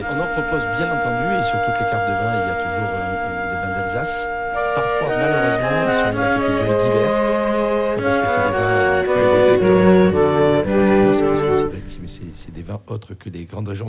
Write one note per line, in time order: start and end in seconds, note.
0.00 5.04 A#3
0.00 4.54 D4
0.00 4.53 A#4
0.00 5.05 F5
4.53 5.60 A#4
4.53 5.06 D5
5.05 5.31 D#4
5.05 6.13 D#5
5.05 5.59 F#5
5.31 5.58 C#4
5.61 6.12 C4
5.61 8.51 G#4
5.61 5.86 G#5
5.86 6.12 F#5
6.12 6.65 C#4
6.12 6.65 C#5
6.12 6.38 F5
6.38 7.98 D#5
6.65 7.98 G#3
6.65 7.98 C5
7.98 8.24 C#4
7.98 9.05 C#5
7.98 8.51 F5
8.25 8.51 B3
8.51 9.04 A#3
8.51 10.64 F#4
8.51 9.05 F#5
9.05 9.59 B3
9.05 9.58 B4
9.05 9.59 D5
9.59 10.12 F#3
9.59 10.12 A#4
9.59 10.12 C#5
10.12 10.64 D3
10.12 10.65 A4
10.12 10.64 D5
10.64 11.17 G3
10.64 11.71 D4
10.64 11.43 G4
10.64 11.17 B4
11.17 11.70 D3
11.17 11.71 A4
11.43 11.69 F#4